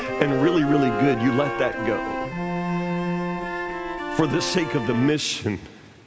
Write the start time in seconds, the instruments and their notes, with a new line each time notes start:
0.00 cello C4, saxophone G4, viola C5, flute D#5
0.29 viola A#4
0.59 cello C#4, saxophone F4, viola G#4, flute F5
0.88 cello C4
1.13 cello A#3, viola C#5, flute G5
1.71 cello C4, saxophone E4, viola C5
2.30 cello F3, saxophone F4, flute A5
3.41 cello F4
3.72 cello E4
3.97 cello D4, viola D5
4.26 cello C4
4.56 cello A#3
4.85 cello A3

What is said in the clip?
and really, really good, you let that go. For the sake of the mission,